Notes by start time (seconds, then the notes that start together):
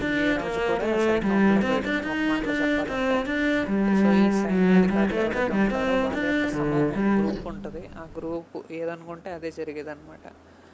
0.00 D4
0.40 A#3
0.81 A3
1.22 G3
1.62 C4
1.84 D4
2.03 D#4
2.44 D4
2.88 C4
3.25 D4
3.67 G3
4.48 F#3
4.89 G3
5.11 A3
5.33 B3
5.51 G3
5.70 C4
6.13 D4
6.52 D3
6.94 G3